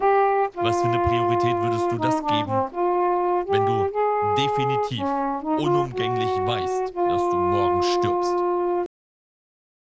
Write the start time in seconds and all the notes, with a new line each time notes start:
0.00 G4
0.53 F4
1.96 D#4
2.20 D4
2.45 C4
2.71 F4
3.44 G4
3.90 G#4
4.94 C#4
5.42 D#4
5.61 F4
5.91 F#4
6.91 F4